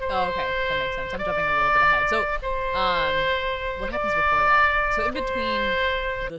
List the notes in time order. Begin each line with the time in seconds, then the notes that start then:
0.00 C5
1.18 D5
2.42 C5
3.91 D5
5.14 C5